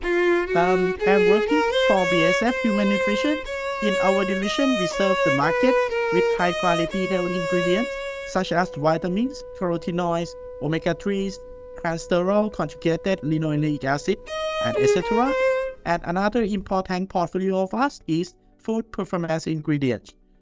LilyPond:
\new Staff \with { instrumentName = "violin" } { \time 4/4 \tempo 4 = 122 f'4 fis'4 gis'4 ais'8 c''8 | cis''4 c''2 cis''4~ | cis''4 dis''4 cis''4 b'4 | ais'4 dis''4 cis''2~ |
cis''4 b'2.~ | b'1~ | b'1~ | b'4 dis''4 gis'8 ais'8 c''4 | }